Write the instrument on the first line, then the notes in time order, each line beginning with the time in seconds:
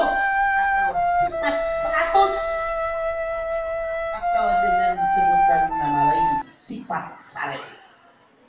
flute
0.00 G5
0.92 F5
1.30 E5
4.20 F5
4.95 G5
5.69 A5